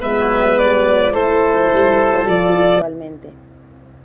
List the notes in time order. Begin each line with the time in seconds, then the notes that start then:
0.00 G#3 B3 B4 E5
0.58 D5
1.13 A3 E4 A4 C5
1.72 G3
2.24 F3 F4 D5